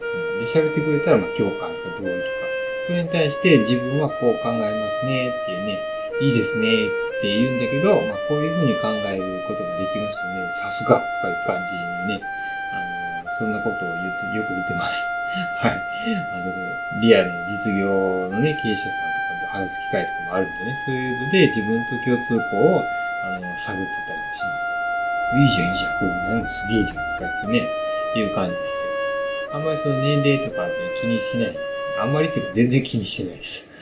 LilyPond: \new Staff \with { instrumentName = "clarinet" } { \time 4/4 \tempo 4 = 59 ais'2 c''4 cis''4 | dis''2 ais'4 c''4 | d''4 dis''4 f''2 | g''4 f''2.~ |
f''2 g''2 | gis''2 f''4 gis''4 | f''2 fis''8 f''16 fis''16 dis''4 | cis''4 dis''4 c''4 cis''4 | }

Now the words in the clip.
うん、で、喋ってくれたら、まあ、共感とか同意とか、それに対して自分はこう考えますねっていうね、いいですねって言うんだけど、まあ、こういうふうに考えることができますよね。さすがとかいう感じにね、あの、そんなことを言って、よく言ってます。はい。あの、リアルの実業のね、経営者さんとかと話す機会とかもあるんでね、そういうので自分と共通項を、あの、探ってたりもしますと。いいじゃん、いいじゃん、これなんすげえじゃんとか言ってね、いう感じですよ。あんまりその年齢とかって気にしない。あんまりっていうか全然気にしてないです。